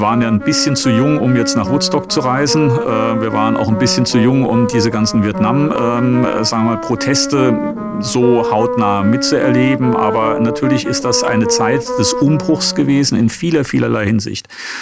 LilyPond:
\new Staff \with { instrumentName = "bassoon" } { \time 4/4 \tempo 4 = 147 gis4 cis'4 c'4 cis'4 | fis4 gis4 ais4 c'4 | cis'4 fis4 b,4 b8 ais8 | gis4 fis4 b8 cis'8 dis'4 |
e'4 cis'4 d'4 gis4 | ais4 b4 cis'4 d'4 | a4 d4 d'8 cis'8 b4 | ais4 b4 fis2 | }